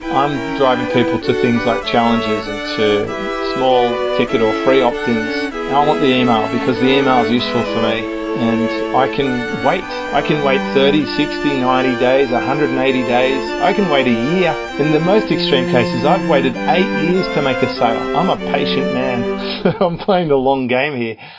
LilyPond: <<
  \new Staff \with { instrumentName = "violin" } { \time 4/4 \tempo 4 = 98 g''2 fis''4 e''4 | fis''4 e''4 d''4 e''4 | fis''4 e''2 fis''4 | e''8 d''8 cis''2 fis''4 |
g''2 a''4 g''4~ | g''4 a''2 g''4~ | g''4 a''2 g''4 | f''4 e''4 d''2 | }
  \new Staff \with { instrumentName = "violin" } { \time 4/4 b'8 ais'8 b'4 a'8 b'8 cis''4 | d''4 b'2 a'4~ | a'4 gis'4 a'2 | b'4 a'2. |
b'2 d''2 | c''2 d''2 | c''2. b'4 | c''4 g'4 a'4 g'4 | }
  \new Staff \with { instrumentName = "viola" } { \time 4/4 e'8 cis'8 d'8 e'8 fis'8 g'8 a'4~ | a'4 g'4 fis'4 e'4 | d'8 cis'8 b4 cis'4 d'4 | b8 e'2~ e'8 d'4~ |
d'2 f'2 | e'4 f'2. | e'4 f'4 e'4 d'4 | c'2. b4 | }
  \new Staff \with { instrumentName = "cello" } { \time 4/4 e'4 b4 d'4 a4 | d'4 e'4 b4 cis'4 | d'4 e'4 a4 b8 a8 | gis4 a2 d'8 cis'8 |
b8 a8 g4 d'4 ais4~ | ais4 a4 d'8 c'8 ais4 | c'4 f2 g4 | a8 b8 c'4 fis4 g4 | }
>>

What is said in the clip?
I'm driving people to things like challenges and to small ticket or free opt-ins. And I want the email because the email is useful for me and I can wait. I can wait 30, 60, 90 days, 180 days. I can wait a year. In the most extreme cases, I've waited eight years to make a sale. I'm a patient man. I'm playing the long game here.